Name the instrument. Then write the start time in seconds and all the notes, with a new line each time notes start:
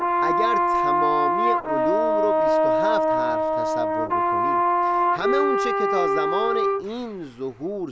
trombone
0.00 F4
1.64 D#4
4.09 F4
5.19 G4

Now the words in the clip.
اگر تمامی علوم رو 27 حرف تصور بکنیم همه اونچه که تا زمان این ظهور